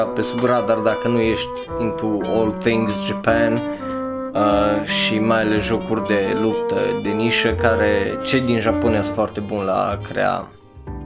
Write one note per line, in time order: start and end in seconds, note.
0.01 0.55 B2
0.55 1.63 B3
1.66 2.18 E3
2.18 2.69 F#3
2.69 3.23 G3
3.24 3.78 D4
3.78 4.32 C4
4.32 4.86 D4
4.86 5.40 G3
5.40 5.94 F#3
5.95 6.22 G3
6.22 6.47 A3
6.47 7.01 A#3
7.03 7.56 A3
7.56 8.07 A#3
8.07 8.61 C4
8.63 9.17 D4